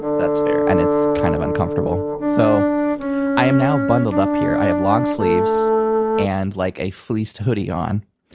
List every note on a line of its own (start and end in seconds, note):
0.00 2.18 D3
2.19 2.98 D4
2.98 4.07 C#4
4.10 5.17 D4
5.17 6.25 A3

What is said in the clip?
That's fair. and it's kind of uncomfortable. So I am now bundled up here. I have long sleeves and like a fleeced hoodie on,